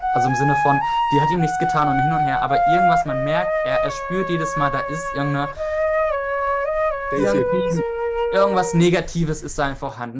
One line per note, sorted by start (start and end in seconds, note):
0.00 0.26 F#5
0.26 0.80 G#5
0.80 1.36 A#5
1.37 2.48 F#5
2.48 3.03 F5
3.05 3.87 D#5
3.87 5.54 C#5
5.56 6.11 D#5
6.11 6.65 C#5
6.65 6.90 D#5
6.90 7.18 C#5
7.18 7.74 B4
7.74 8.86 A#4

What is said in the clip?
Also im Sinne von, die hat ihm nichts getan und hin und her, aber irgendwas, man merkt, er, er spürt jedes Mal, da ist irgendeine, irgendwie irgendwas Negatives ist da vorhanden.